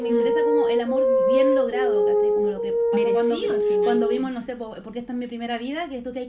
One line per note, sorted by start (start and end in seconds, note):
0.00 0.85 A#4
0.85 1.69 C5
1.69 2.55 G#4
2.55 3.39 A#4
3.39 4.24 G#4